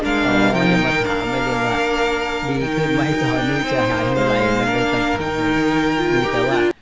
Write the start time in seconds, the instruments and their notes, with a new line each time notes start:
0.00 cello G#3, viola D4, violin A#4 F5
0.28 cello G3
0.53 cello F3, viola D#4, violin G5
0.79 cello D#3
1.03 cello A#3, viola D4, violin F5
2.60 cello D#3, viola D#4, violin G5
3.14 cello D#4
3.35 cello D4
3.62 cello C4, violin C5
3.92 cello A#3
4.15 cello G#3, violin F5
4.65 cello A#3, viola D4, violin A#4
5.19 cello D#3, viola D#4, violin G5
5.98 viola F4
6.23 cello D#4, viola G4
6.48 cello D4, viola F4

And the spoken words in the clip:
อ๋อจะมาถามไอ้เรื่องว่าดีขึ้นไหมตอนนี้จะหายเมื่อไหร่ไม่ไม่ต้องถามกันแล้วมีแต่ว่า